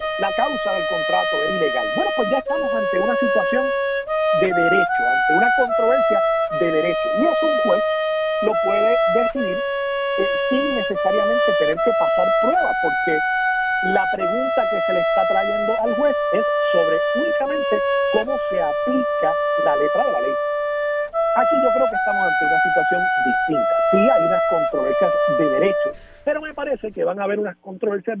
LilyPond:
\new Staff \with { instrumentName = "clarinet" } { \time 4/4 \tempo 4 = 74 dis''2. cis''4~ | cis''4 dis''8 f''8 fis''4 e''4 | dis''2~ dis''8 e''4 cis''8~ | cis''4. d''4 e''4 fis''8~ |
fis''4. e''2 d''8~ | d''4. cis''4 d''4.~ | d''2 e''4 fis''4~ | fis''4 e''4. d''4. | }